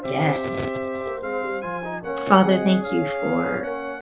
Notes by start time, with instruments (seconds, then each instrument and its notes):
0.00 tuba C4, trombone G4, horn C5, trumpet E5
1.05 tuba A#3
1.21 tuba G#3, trombone C4, trumpet F5
1.42 tuba G3
1.61 tuba F3, trombone F4, trumpet G#5
1.84 trombone D#4
2.02 tuba A#3, trombone C#4, horn C#5, trumpet F#5
2.42 tuba C4, trombone G#4, horn D#5
2.80 tuba C#4, horn C#5, trumpet F5
3.24 tuba B3
3.61 tuba A#3, trombone C#4, trumpet F#5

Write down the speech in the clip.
Yes. Father, thank you for